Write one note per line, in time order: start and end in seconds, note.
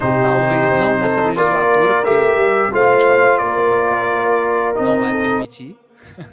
0.00 0.70 C3
0.00 1.35 D#4
0.00 1.01 G4
0.00 1.35 C5
0.70 1.36 C4
1.01 1.35 A4
1.35 2.03 A#3
1.35 2.03 F4
1.35 2.73 A#4
1.35 2.04 D5
2.03 2.36 A3
2.03 2.71 G4
2.03 2.72 E5
2.36 2.70 G3
2.71 3.40 A3
2.71 4.75 F4
2.71 3.39 C5
2.71 3.38 F5
3.38 4.76 A#3
3.38 5.10 A#4
3.38 4.74 D5
4.75 5.45 C4
4.75 5.43 D#4
4.75 5.43 D#5
5.10 5.44 A4